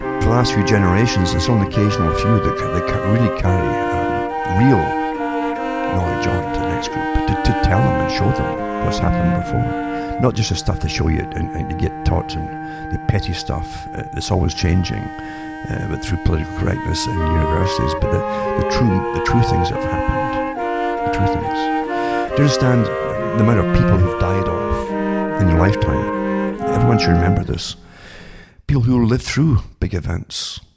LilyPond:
<<
  \new Staff \with { instrumentName = "flute" } { \time 4/4 \tempo 4 = 70 c''2 d''4 dis''4 | f''4 g''4 f''2 | g''2 f''2 | g''1~ |
g''2.~ g''8 ais''8~ | ais''4 gis''4. g''8 gis''4 | f''4 g''8 f''8 dis''2 | d''4 dis''4 c''4 f''4 | }
  \new Staff \with { instrumentName = "saxophone" } { \time 4/4 g'2 d''4. c''8 | ais'1~ | ais'4 c''2 ais'4~ | ais'1~ |
ais'1 | dis''8 cis''8 c''4 ais'4 c''4 | ais'2 c''2 | ais'2. gis'4 | }
  \new Staff \with { instrumentName = "clarinet" } { \time 4/4 dis'2 g'2 | f'4 dis'4 d'8 dis'8 f'8 d'8 | dis'2. d'4 | dis'1~ |
dis'1 | g'4 gis'8 g'8 f'4 dis'4 | f'8 d'8 dis'8 f'8 g'4 f'4~ | f'4 dis'2 c'4 | }
  \new Staff \with { instrumentName = "cello" } { \time 4/4 c4 c'4 b4 c'4 | d'4 dis'4 ais8 c'8 d'8 ais8 | dis'8 d'8 c'8 ais8 gis8 f8 ais4 | dis1~ |
dis4 dis'2.~ | dis'4 gis4 ais4 c'4 | d'8 ais8 dis'8 d'8 c'8 ais8 gis8 f8 | ais8 gis8 g8 dis8 gis8 g8 gis8 f8 | }
>>